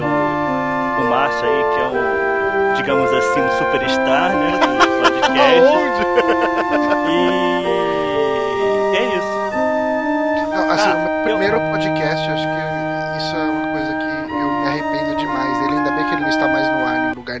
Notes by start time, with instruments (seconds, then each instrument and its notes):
0.00 tuba D4, trombone F4, horn D5, trumpet A5
0.46 tuba C4
0.98 tuba A#3
1.42 tuba A3
1.90 tuba A#3, trombone E4, horn G4, trumpet G5
2.40 tuba G3
2.86 tuba A3, trombone F4, horn C5, trumpet F5
3.33 tuba A#3, trumpet G5
3.82 tuba C4, trombone E4
4.31 tuba D4, trombone F4
4.75 tuba E4, trombone G4
5.26 tuba C4, trombone E4
5.71 tuba F4, trombone F4, trumpet A5
6.20 tuba E4
6.67 tuba D4, horn D5
7.14 tuba C4
7.63 tuba A#3, trombone G4, trumpet A#5
8.12 tuba A3
8.56 tuba G3, horn D#5
9.51 tuba C4, trombone D#4, trumpet A5
10.01 tuba D4
10.46 tuba D#4, horn A#4, trumpet G5
11.46 tuba D#3
13.33 tuba D#4
14.27 tuba D4, trombone F4, trumpet A#5
14.78 trombone D#4
15.26 trombone F4
15.75 trumpet G#5
16.20 tuba D#4, trombone D#4, trumpet G5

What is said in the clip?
o, o Márcio aí, que é um, digamos assim, um superstar, né, dos podcasts. Aonde? e... e é isso. Assim, ah, o meu primeiro eu... podcast, acho que isso é uma coisa que eu me arrependo demais dele. Ainda bem que ele não está mais no ar em lugar